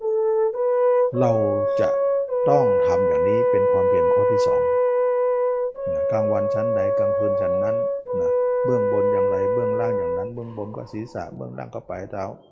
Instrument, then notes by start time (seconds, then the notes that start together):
horn
0.00 A4
0.53 B4
1.13 C#5
2.28 B4
5.74 C#5
8.06 B4